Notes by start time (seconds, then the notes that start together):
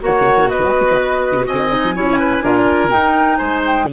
0.00 A#3 F#4 C#5 F#5
0.48 B3 B4 D#5
1.46 C4 D#5 G#5
1.68 D#4
1.94 C#4 E4 C#5
2.19 B4
2.41 D4 F4 A#4
2.90 D#4 G5
3.37 G#3 C5 G#5
3.66 G5